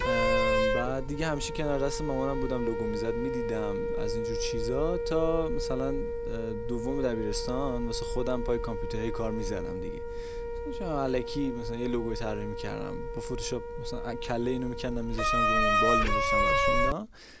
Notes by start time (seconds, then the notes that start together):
0.00 C5
0.86 A#4
15.18 D#5
16.07 C#5